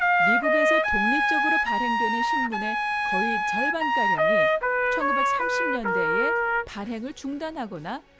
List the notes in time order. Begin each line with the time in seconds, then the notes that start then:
0.00 F5
0.42 D#5
0.83 G#5
1.65 A#5
2.51 G#5
3.79 A#5
4.17 D#5
4.61 B4
4.99 C#5
5.38 B4
5.84 A#4